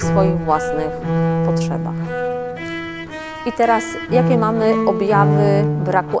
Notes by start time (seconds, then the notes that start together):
0.01 E3
0.51 B3
1.03 E3
2.05 B3
2.56 E4
3.08 D#4
3.60 E4
4.09 E3
4.62 A3
5.10 D3